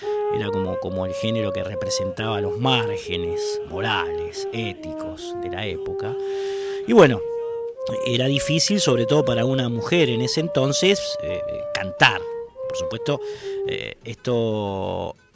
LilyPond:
\new Staff \with { instrumentName = "horn" } { \time 4/4 \tempo 4 = 139 gis'4 ais'8 c''8 cis''2 | c''4 gis'4 ais'4 gis'4~ | gis'8 g'8 gis'4 g'8 f'8 dis'4 | f'4 g'2. |
ais'2 c''4 cis''4 | c''2~ c''8 ais'8 a'4 | d''1 | ais'4 c''4 ais'8 gis'8 g'4 | }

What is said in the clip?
era como, como el género que representaba los márgenes morales, éticos de la época. Y bueno, era difícil, sobre todo para una mujer en ese entonces, eh, cantar. Por supuesto, eh, esto